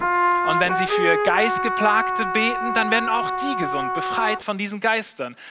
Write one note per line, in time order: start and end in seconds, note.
0.00 0.65 F4
0.68 0.89 F#4
0.89 1.33 G#4
1.33 4.41 F#4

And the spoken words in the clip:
Und wenn sie für Geistgeplagte beten, dann werden auch die gesund, befreit von diesen Geistern.